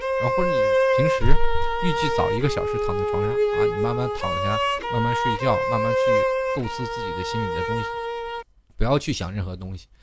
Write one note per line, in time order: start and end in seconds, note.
0.00 1.20 C5
1.21 2.41 A#4
2.41 4.20 G#4
4.20 4.80 C#5
4.82 5.39 A#4
5.39 6.59 C5
6.63 8.43 A#4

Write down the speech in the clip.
然后或者你平时预计早一个小时躺在床上啊，你慢慢躺下，慢慢睡觉，慢慢去构思自己的心里的东西。不要去想任何东西，